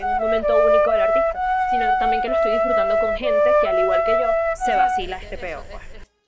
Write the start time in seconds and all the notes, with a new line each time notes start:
0.00 F#5
0.18 E5
0.42 D5
0.86 E5
1.33 F#5
2.26 E5
3.22 D5
3.64 E5
4.57 F#5